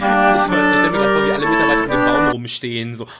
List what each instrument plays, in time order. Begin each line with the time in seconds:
0.00 bassoon G3, clarinet A#3, oboe D4, flute G4
0.45 bassoon F#3, clarinet D4, oboe A4, flute D5
0.92 bassoon G3, clarinet G4, oboe A#4
1.38 bassoon A3, clarinet E4, oboe A4, flute C#5
1.87 bassoon B3, clarinet D4, oboe G4, flute D5
2.13 oboe F#4